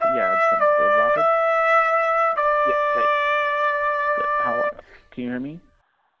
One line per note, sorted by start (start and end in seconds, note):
0.00 0.59 E5
0.59 1.16 D5
1.16 2.36 E5
2.36 4.76 D5